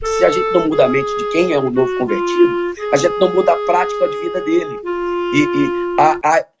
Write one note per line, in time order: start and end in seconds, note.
0.02 0.69 A4
0.69 1.72 G#4
1.73 2.05 F#4
2.05 2.74 F4
2.76 4.83 G#4
4.83 6.21 F4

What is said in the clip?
Que se a gente não muda a mente de quem é o novo convertido, a gente não muda a prática de vida dele. E, e a, a,